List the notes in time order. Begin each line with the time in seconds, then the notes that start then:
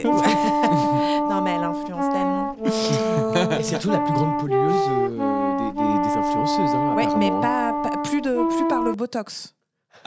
0.00 D4
1.91 C#4
2.54 A3
3.84 D4
4.45 G4
5.13 C#4
5.72 D4
8.31 E4